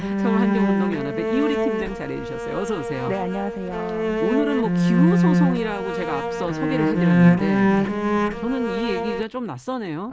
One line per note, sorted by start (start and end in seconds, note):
0.00 0.92 G3
0.94 1.86 A3
1.87 3.71 A#3
3.71 4.63 A3
4.63 5.56 F3
5.56 6.48 A#3
6.48 6.94 D#3
6.94 7.38 F3
7.38 7.84 G3
7.88 8.32 G#3
8.32 9.23 A#3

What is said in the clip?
서울 환경운동연합의 이우리 팀장 자리해 주셨어요. 어서 오세요. 네, 안녕하세요. 오늘은 뭐 기후 소송이라고 제가 앞서 소개를 해드렸는데 네. 저는 이 얘기가 좀 낯서네요.